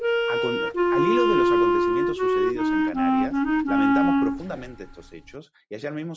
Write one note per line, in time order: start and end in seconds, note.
0.00 0.72 A#4
0.74 2.15 F4
2.15 2.51 F#4
2.54 2.90 D#4
2.92 3.28 C4
3.29 3.44 C#4
3.44 3.62 D#4
3.63 4.35 C#4